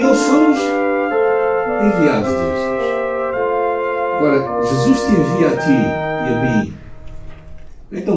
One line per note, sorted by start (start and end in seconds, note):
0.00 1.10 D4
0.00 0.55 F4
0.00 0.56 A4
0.00 2.22 F5
0.55 1.10 G4
0.55 1.09 B4
1.09 1.65 A3
1.09 2.21 A4
1.09 1.65 C5
1.65 2.20 B3
1.65 2.20 D5
2.20 2.77 C4
2.20 3.35 G4
2.20 4.42 C5
2.20 3.32 E5
2.77 3.32 A#3
3.32 4.44 A3
3.32 5.55 F4
3.32 4.43 F5
4.45 5.56 A#3
4.45 6.67 A#4
4.45 5.56 D5
5.55 6.67 D#3
5.55 6.66 D#4
5.55 6.67 G5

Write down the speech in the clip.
eu somos enviados de Jesus. Agora, Jesus te envia a ti e a mim então,